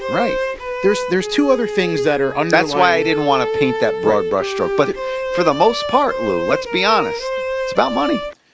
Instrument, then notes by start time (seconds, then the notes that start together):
violin
0.00 C5
0.59 B4
1.17 G#4
2.71 A4
4.38 G4
4.94 C5
5.51 D5
6.08 C5
6.64 A#4
7.19 C5
7.75 D5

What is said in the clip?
Right. There's there's two other things that are underlying. That's why I didn't want to paint that broad brushstroke. But for the most part, Lou, let's be honest, it's about money.